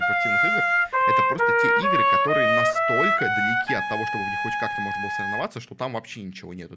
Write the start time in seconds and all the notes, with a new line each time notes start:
0.00 F5
0.92 C5
1.38 A#4
1.82 C#5
2.27 D#5
2.74 E5
3.18 F#5
3.66 G#5